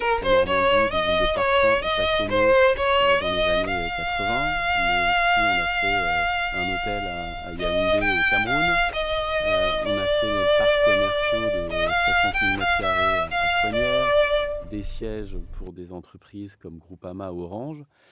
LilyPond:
\new Staff \with { instrumentName = "violin" } { \time 4/4 \tempo 4 = 131 ais'8 c''8 cis''4 dis''4 cis''4 | dis''4 c''4 cis''4 dis''4 | f''1~ | f''1~ |
f''8 dis''4 g''4 f''4 dis''8~ | dis''4. d''2~ d''8~ | d''4. dis''8 f''4 g''8 f''8 | e''4 f''4 d''2 | }